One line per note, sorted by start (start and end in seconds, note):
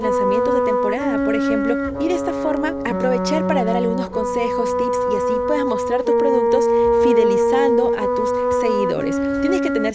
0.00 0.95 B3
0.95 1.92 C#4
1.93 2.89 C#3
2.89 4.10 F#3
4.11 6.04 B3
6.04 7.97 A#3
7.97 8.94 B3
8.95 9.91 C#4